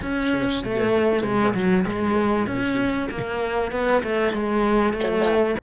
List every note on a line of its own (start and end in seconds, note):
0.01 0.63 C#4
0.64 1.22 A3
1.22 1.53 G#3
1.54 1.84 F#3
1.85 2.46 G#3
2.46 3.08 C#4
3.10 3.71 A#3
3.71 4.02 B3
4.03 4.33 A3
4.33 4.93 G#3
4.93 5.55 A3